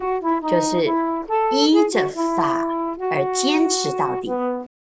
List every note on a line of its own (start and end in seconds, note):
0.00 0.20 F#4
0.20 0.40 E4
0.40 0.83 D#4
0.83 1.25 E4
1.28 1.70 A4
1.71 1.90 G#4
1.90 2.11 F#4
2.12 2.96 E4
2.96 4.23 F#4
4.23 4.66 B3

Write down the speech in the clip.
就是依着法而坚持到底。